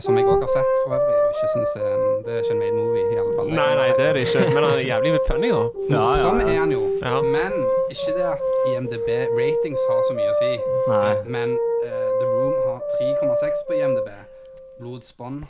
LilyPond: \new Staff \with { instrumentName = "horn" } { \time 4/4 \tempo 4 = 136 g'4 c''4 d''4 dis''8 d''8 | c''4 ais'2. | c''4. ais'4. c''4 | ais'4 g'2. |
ais'4 c''4 cis''4 c''4 | ais'2 c''4 d''4 | c''4. ais'4. c''4~ | c''4 d''2 c''4 | }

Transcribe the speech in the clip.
som jeg òg har sett, for øvrig, og ikke syns er en, det er ikke en made movie. i alle fall. Nei, nei, det er det ikke. Men han er jævlig funny, da. Ja, ja. er han jo. Ja. Men ikke det at IMDb-ratings har så mye å si. Nei. Men The Room har 3,6 på IMDb. Blodsbånd